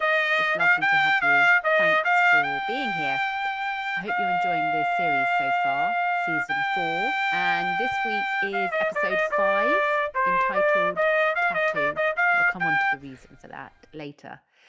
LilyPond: \new Staff \with { instrumentName = "trumpet" } { \time 4/4 \tempo 4 = 148 dis''4. f''8 g''4 f''4 | dis''4 f''4 g''2~ | g''2 f''2~ | f''1 |
g''1~ | g''4 f''8 dis''8 d''8 dis''8 d''4~ | d''4 c''4 d''4 dis''4 | f''8 dis''8 d''8 dis''8 f''4 g''4 | }